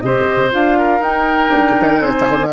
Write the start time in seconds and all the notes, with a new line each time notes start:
0.00 C4 G4 C5 D#5
0.50 D4 F4 F5
0.78 A#4
0.99 D#4 G5
1.48 D4
1.99 C4 C5 G#5